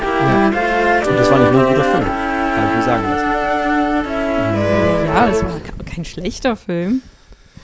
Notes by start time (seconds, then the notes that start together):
0.00 A#3 E4 G4 G5
0.27 G3
0.51 A3 F4 C5 F5
1.01 B3 D4 G4 D5
1.54 C4 E5
1.77 D4 F5
2.00 C#4 A4 G5
2.07 E4
3.01 D4 F#5
4.04 C#4 E4 E5
4.53 G#3 B4 D5
5.04 A3 A4 C#5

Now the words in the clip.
Ja. Und das war nicht mal ein guter Film, habe ich mir sagen lassen. Nee, Ja, das war ke- kein schlechter Film.